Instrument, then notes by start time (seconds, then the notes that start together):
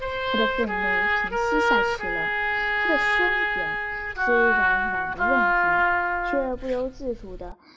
oboe
0.00 C5
0.67 G#4
1.31 A#4
1.98 G#4
4.15 F#4
5.17 F4